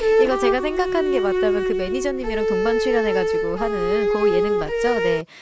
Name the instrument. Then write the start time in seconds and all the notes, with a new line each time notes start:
viola
0.00 A4
0.29 G4
0.57 F#4
2.23 A4
3.57 G#4
4.67 A#4